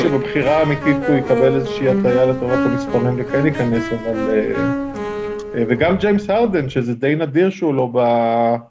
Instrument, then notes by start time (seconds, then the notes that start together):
double bass
0.00 G#3
0.42 D#4
0.81 C#4
1.01 B3
1.26 A#3
1.64 G#3
1.86 G3
2.06 C4
2.47 C#4
2.87 G#3
3.29 C#4
3.54 D#4
3.71 E4
4.13 C4
4.53 C#4
4.94 G#3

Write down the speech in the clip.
שבבחירה האמיתית הוא יקבל איזושהי הטיה לטובת המספרים וכן ייכנס, אבל... אה, וגם ג'יימס הרדן, שזה די נדיר שהוא לא ב...